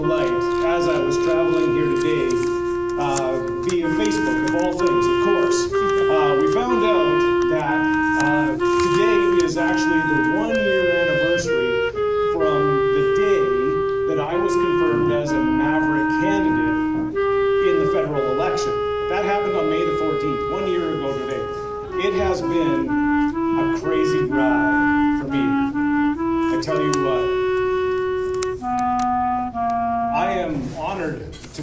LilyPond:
\new Staff \with { instrumentName = "clarinet" } { \time 4/4 \tempo 4 = 63 f'1 | dis'4 f'4 g'4 f'4 | dis'4 f'4 dis'4 c''4 | ais'8 gis'8 g'2 f'4 |
dis'2 g'4 gis'4~ | gis'2. fis'8 e'8 | d'8 e'8 fis'8 d'4 cis'8 d'8 e'8 | fis'2 b4 ais4 | }